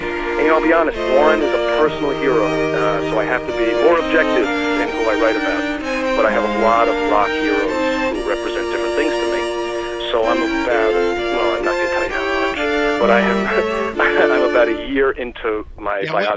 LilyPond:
<<
  \new Staff \with { instrumentName = "violin" } { \time 4/4 \tempo 4 = 129 ais'2 dis''4 d''4 | dis''2.~ dis''8 d''8~ | d''8 dis''4 f''4 g''4.~ | g''8 gis''8 g''8 f''2 g''8~ |
g''8 a''4 ais''2~ ais''8~ | ais''2 g''4 f''4~ | f''4 a''4 g''4 f''4 | e''2 d''2 | }
  \new Staff \with { instrumentName = "violin" } { \time 4/4 f'2 c''4 ais'4~ | ais'1~ | ais'4 a'8 ais'2~ ais'8~ | ais'8 c''2 ais'4.~ |
ais'8 c''4 d''2~ d''8~ | d''2 c''8 ais'8 a'4 | d''4 c''4 cis''4 d''4~ | d''4 cis''4 a'2 | }
  \new Staff \with { instrumentName = "viola" } { \time 4/4 d'2 f'2 | g'2.~ g'8 f'8~ | f'8 dis'4 d'4 dis'4.~ | dis'2~ dis'8 d'4 dis'8~ |
dis'4. f'2~ f'8~ | f'2 e'4 f'4~ | f'2 g'4 a'4 | ais'4 a'8 g'8 f'2 | }
  \new Staff \with { instrumentName = "cello" } { \time 4/4 ais2 a4 ais4 | dis2.~ dis8 ais8~ | ais8 c'4 ais4 dis'4 d'8~ | d'8 c'4 gis4 ais4 dis'8 |
d'8 c'4 ais2~ ais8~ | ais2 c'8 cis'8 d'8 c'8 | ais4 f'4 e'4 d'4 | g4 a4 d'2 | }
>>